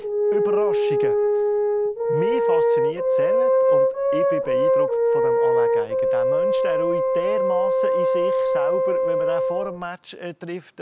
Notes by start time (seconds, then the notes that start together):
0.00 G#4
1.96 A#4
2.96 C5
3.93 C#5
4.44 C5
4.88 A#4
5.89 C5